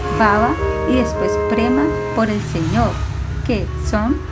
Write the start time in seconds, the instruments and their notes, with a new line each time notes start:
0.00 tuba C#3, trombone F4, horn G#4, trumpet C#5
0.57 tuba G3, trombone D#4, horn A#4
1.12 tuba G#3, horn G#4, trumpet C5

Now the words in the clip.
Baba y después Prema por el Señor, que son